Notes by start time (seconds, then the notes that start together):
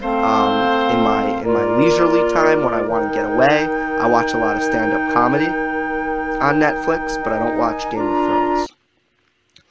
0.00 A3 C4 C5 F5
1.42 A#3 F4 A#4 D5
2.88 D#3 D#4 G5
7.21 D#4
7.59 G#5
7.94 D4 F4 A#5